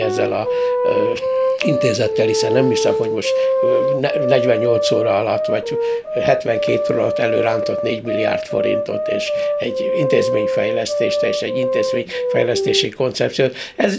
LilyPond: \new Staff \with { instrumentName = "horn" } { \time 4/4 \tempo 4 = 149 fis'4 b'2 c''4 | d''4 a'2. | c''2 d''2~ | d''4 dis''4 ais'4 dis''4 |
d''1 | dis''4 d''4 dis''4 d''4 | c''2. d''4~ | d''8 c''4. b'4 g'4 | }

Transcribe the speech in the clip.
ezzel a intézettel, hiszen nem hiszem, hogy most 48 óra alatt, vagy 72 óra alatt előrántott 4 milliárd forintot, és egy intézményfejlesztést, és egy intézményfejlesztési koncepciót. Ez